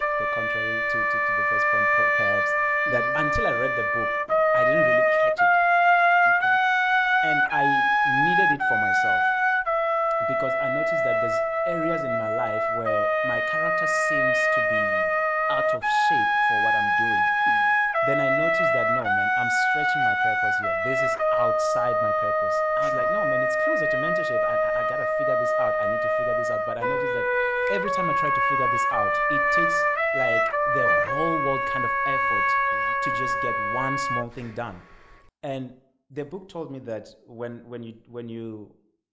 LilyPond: \new Staff \with { instrumentName = "trumpet" } { \time 4/4 \tempo 4 = 56 d''1 | dis''4 f''4 fis''4 gis''4 | fis''4 e''2. | dis''2~ dis''8. gis''4~ gis''16~ |
gis''8. e''4 fis''4. e''8 dis''16~ | dis''1~ | dis''4 b'4 cis''4 d''4 | e''8 d''8 cis''2. | }